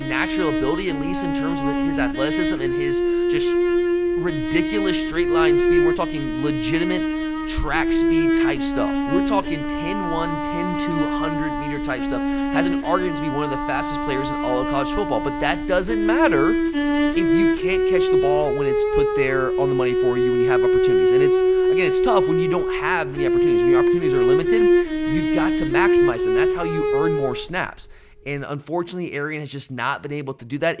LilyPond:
\new Staff \with { instrumentName = "viola" } { \time 4/4 \tempo 4 = 70 dis'4 cis'4. dis'8 f'4~ | f'4 dis'4 f'4 dis'4~ | dis'4 e'4 cis'4 d'4~ | d'2 cis'4 d'4~ |
d'2~ d'8 e'4 d'8 | e'8 fis'4 gis'4 fis'4.~ | fis'2. f'4 | fis'8 f'8 dis'4 f'8 fis'8 gis'4 | }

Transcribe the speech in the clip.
natural ability, at least in terms of his athleticism and his just ridiculous straight line speed. We're talking legitimate track speed type stuff. We're talking 10 1, 10 200 meter type stuff. Has an argument to be one of the fastest players in all of college football, but that doesn't matter if you can't catch the ball when it's put there on the money for you when you have opportunities. And it's again, it's tough when you don't have many opportunities. When your opportunities are limited, you've got to maximize them. That's how you earn more snaps. And unfortunately, Arian has just not been able to do that.